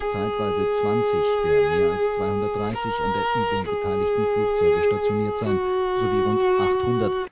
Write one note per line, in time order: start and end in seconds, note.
0.00 2.72 G#4
2.74 3.64 A#4
3.65 5.45 G#4
5.45 7.27 F#4